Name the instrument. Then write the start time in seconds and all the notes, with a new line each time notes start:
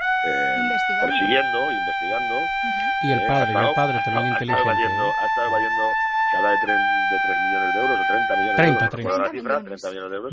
trumpet
0.00 F#5
1.09 G5
4.47 A5
6.66 G5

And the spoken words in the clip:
eh, persiguiendo, investigando. Y el padre, el padre también inteligente. ha estado evadiendo se habla de, de 3 millones de euros o 30 millones de euros. 30, cifra, 30 millones de euros.